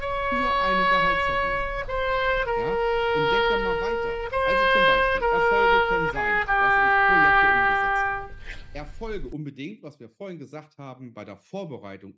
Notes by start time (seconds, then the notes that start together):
0.00 C#5
1.88 C5
2.46 A#4
4.31 C5
5.20 A#4
6.14 G#4
6.47 G4